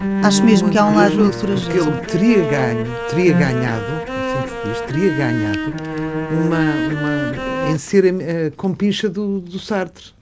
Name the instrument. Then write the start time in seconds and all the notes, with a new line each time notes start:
cello
0.00 G3
0.78 D#3
1.22 A#2
1.62 A#3
2.06 A3
2.85 A#3
3.26 F3
3.47 A3
3.69 A#3
4.07 C4
4.47 A#3
4.90 D#4
5.72 D#3
6.51 D#4
6.92 D4
7.36 C4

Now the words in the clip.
Acho mesmo muito que há um lado muito corajoso. Porque ele teria ganho, teria ganhado, é assim que se diz, teria ganhado uma, uma em ser a, a compincha do, do Sartre,